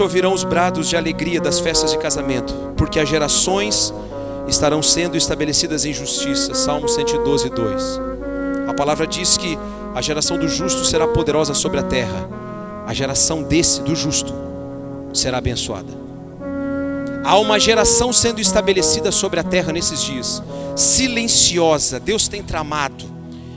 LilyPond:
\new Staff \with { instrumentName = "bassoon" } { \time 4/4 \tempo 4 = 88 fis2 f8 dis8 cis4 | gis4 gis,4 cis2~ | cis4 cis'8 c'8 ais4 c'4 | cis'4 gis2 cis'8 c'8 |
ais8 gis8 fis4 gis4 cis4~ | cis1 | cis'4. c'8 ais8 gis8 fis8 dis8 | gis8 fis8 gis4 cis2 | }